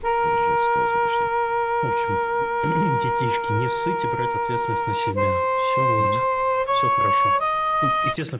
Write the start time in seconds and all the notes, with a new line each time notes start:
0.02 A#4
5.14 C5
6.65 C#5
7.39 D#5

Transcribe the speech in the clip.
разрешать ситуацию, точнее. В общем, детишки, не ссыте брать ответственность на себя. Все будет, mm-hmm. все хорошо. Ну, естественно,